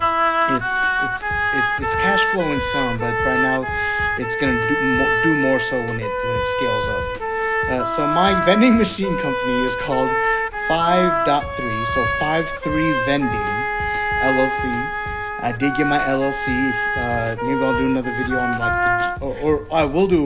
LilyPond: \new Staff \with { instrumentName = "oboe" } { \time 4/4 \tempo 4 = 100 e'4 fis'4 gis'4 a'4 | b'4 a'4 gis'4 a'4~ | a'2 b'2 | a'4 e'2 b'4~ |
b'8 a'4 gis'8 e'4 cis''4~ | cis''4 c''4 gis'2~ | gis'2 fis'4 gis'4~ | gis'4 ais'4 gis'8 fis'8 f'4 | }